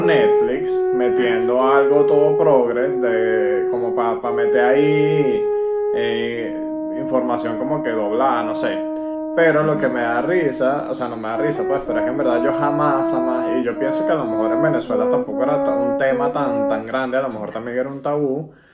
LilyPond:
\new Staff \with { instrumentName = "horn" } { \time 4/4 \tempo 4 = 114 gis'4 fis'2 gis'4~ | gis'4 fis'2. | gis'1 | dis'1~ |
dis'1~ | dis'4. e'8 fis'8 dis'8 e'4~ | e'2 dis'4 e'4~ | e'16 b8. cis'4. b8 cis'4 | }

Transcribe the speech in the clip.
Netflix metiendo algo todo progres, de, como para meter ahí información como que doblada, no sé. Pero lo que me da risa, o sea, no me da risa, pues, pero es que en verdad yo jamás, jamás, y yo pienso que a lo mejor en Venezuela tampoco era un tema tan, tan grande, a lo mejor también era un tabú,